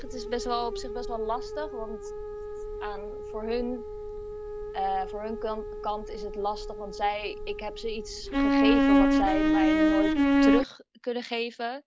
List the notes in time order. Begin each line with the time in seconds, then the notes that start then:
0.00 G#4
8.32 C#4
9.25 D#4
10.15 C#4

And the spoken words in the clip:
Het is best wel op zich best wel lastig, want aan, voor hun, uh, voor hun kant, is het lastig, want zij, ik heb ze iets gegeven wat zij mij nooit terug kunnen geven.